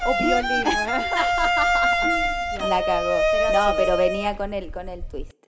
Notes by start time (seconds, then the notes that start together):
0.00 F5
0.42 G5
0.65 G#5
0.87 F5
2.59 D#5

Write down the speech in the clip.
O Piolín, weá. Ya. La cagó. Pero no, sí. pero venía con el, con el twist.